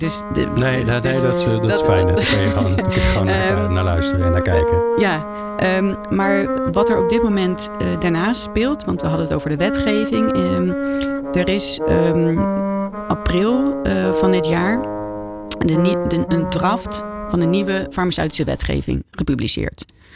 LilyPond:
\new Staff \with { instrumentName = "bassoon" } { \time 4/4 \tempo 4 = 107 gis2 f4 dis4 | cis4 fis4 gis4 cis'8 c'8 | ais4 gis2 cis'8 c'8 | ais4 gis2. |
cis4 cis'4 c'4 cis'4 | cis4 dis4 g4 gis4 | cis4 dis4 gis,2 | f4 fis4 gis4 cis4 | }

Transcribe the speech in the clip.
Dus de, nee, nee, dus dat, dat, dat, is fijn. Daar kun je gewoon, kun je gewoon naar, ehm, naar, luisteren en naar kijken. Ja, um, maar wat er op dit moment uh, daarnaast speelt, want we hadden het over de wetgeving. Um, er is april uh, van dit jaar de, de, een draft van een nieuwe farmaceutische wetgeving gepubliceerd.